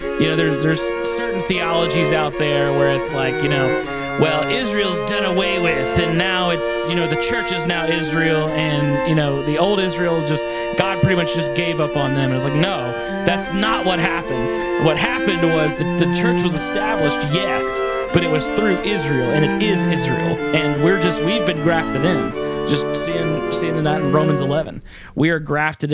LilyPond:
<<
  \new Staff \with { instrumentName = "violin" } { \time 4/4 \tempo 4 = 78 cis''2 dis''4 cis''4 | fis''4 f''4 dis''4 f''4 | d''4 f''4 g''4 a''4 | ais''2.~ ais''8 a''8 |
ais''8 g''2 a''4 g''8~ | g''8 a''4 g''4 e''4 f''8~ | f''8 g''4 a''4 f''8 e''8 d''8 | e''4 d''2 cis''4 | }
  \new Staff \with { instrumentName = "violin" } { \time 4/4 gis'4 ais'4 c''4 ais'4~ | ais'8 c''8 cis''4 c''2 | ais'2. c''4 | d''1~ |
d''4. c''2~ c''8~ | c''4. d''4 c''4.~ | c''8 ais'4 a'2~ a'8~ | a'8 g'8 fis'4 f'4 fis'4 | }
  \new Staff \with { instrumentName = "viola" } { \time 4/4 f'2 fis'4 f'4 | fis'4 gis'2 f'4~ | f'2 dis'2 | f'1~ |
f'4. e'4 f'4 e'8~ | e'8 f'4 d'4 g'4 c'8 | d'8 e'2 d'4. | cis'4 a4 gis4 ais4 | }
  \new Staff \with { instrumentName = "cello" } { \time 4/4 cis'4 ais4 a4 ais4 | dis4 cis4 gis4 a4 | ais2 dis'8 d'8 c'4 | ais2.~ ais8 d'8 |
c'8 ais8 g8 c'8 ais8 a8 ais8 c'8~ | c'8 f4 b4 c'8 ais8 a8~ | a4 g8 f8 e8 d8 a4 | a,4 d4 b,4 fis4 | }
>>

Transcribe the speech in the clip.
you know there's there's certain theologies out there where it's like you know, well Israel's done away with, and now it's you know the church is now Israel, and you know the old Israel just God pretty much just gave up on them, and it's like no, that's not what happened. What happened was the the church was established, yes, but it was through Israel, and it is Israel, and we're just we've been grafted in. Just seeing seeing that in Romans 11, we are grafted